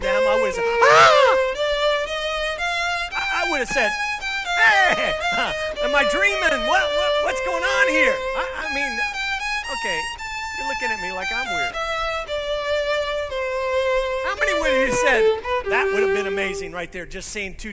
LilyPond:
\new Staff \with { instrumentName = "violin" } { \time 4/4 \tempo 4 = 115 c''4 ais'4 c''4 d''4 | dis''4 f''4 g''4 gis''4 | g''8 f''8 dis''4 f''8 dis''8 d''4 | dis''4 d''4 c''2~ |
c''8 gis''4 g''8 gis''8 ais''4 a''8~ | a''4. g''8 f''8 e''4 d''8~ | d''4. c''2 d''8 | c''8 b'8 a'8 b'8 g'2 | }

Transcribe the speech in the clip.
them, I would have said, Ah! I, would have said, Hey, am I dreaming? What, what, what's going on here? I, I mean, okay, you're looking at me like I'm weird. How many would have you said, that would have been amazing right there, just seeing two